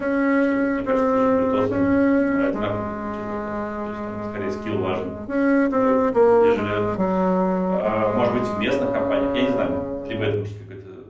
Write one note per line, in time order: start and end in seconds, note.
0.00 0.83 C#4
0.85 1.69 C4
1.69 2.53 C#4
2.53 5.27 G#3
5.27 5.70 C#4
5.70 6.13 C4
6.13 6.55 A#3
6.55 6.97 G#3
6.97 7.81 F#3
7.82 8.65 G#3
8.65 10.34 C#3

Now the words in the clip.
что, мне кажется, же бритосы, они одинаково будут получать зарплату. То есть там скорее скилл важен твой, нежели а, может быть, в местных компаниях, я не знаю, либо это может какой-то